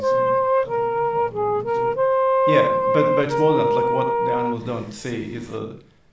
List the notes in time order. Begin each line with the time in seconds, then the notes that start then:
0.00 C5
0.65 A#4
1.31 G#4
1.62 A#4
1.95 C5
3.27 A#4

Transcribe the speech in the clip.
see colors all around too. yeah, but but it's more than that. Like what the animals don't see is a